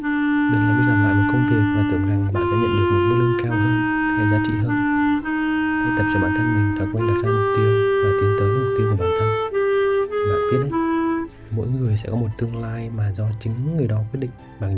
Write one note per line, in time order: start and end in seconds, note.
0.00 2.31 D4
2.32 3.47 F4
3.47 4.63 D#4
4.64 5.21 D4
5.21 6.94 D#4
6.97 7.23 F4
7.23 8.96 G4
8.97 9.51 A4
9.51 10.08 G4
10.08 10.65 G#4
10.69 11.26 E4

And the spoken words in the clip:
Đừng làm đi làm lại một công việc và tưởng rằng bạn sẽ nhận được một mức lương cao hơn hay giá trị hơn hãy tập cho bản thân mình thói quen đặt ra mục tiêu và tiến tới mục tiêu của bản thân. Bạn biết đấy, mỗi người sẽ có một tương lai mà do chính người đó quyết định bằng